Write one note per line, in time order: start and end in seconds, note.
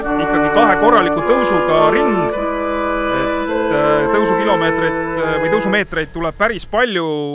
0.00 1.19 D3
0.00 1.17 D4
0.00 1.16 F#4
0.00 3.46 D5
1.16 2.32 F4
1.16 1.73 G#4
1.22 1.74 B3
1.74 2.32 A3
1.74 2.31 A4
2.31 3.46 G#3
2.31 5.82 E4
2.31 4.04 B4
3.46 4.61 A3
3.46 4.63 C5
4.07 5.21 A4
4.62 5.77 E3
4.62 5.78 B4
5.21 5.79 G#4